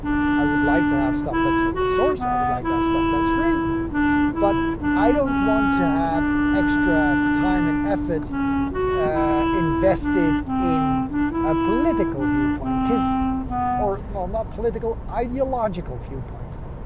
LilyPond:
\new Staff \with { instrumentName = "clarinet" } { \time 4/4 \tempo 4 = 138 d'2. e'4 | fis'4 b4 e'2~ | e'4 d'4 e'4 d'4 | cis'2 d'2~ |
d'2. cis'4 | fis'4 e'2 d'4 | c'4. d'8 e'2 | d'4 c'2 b4 | }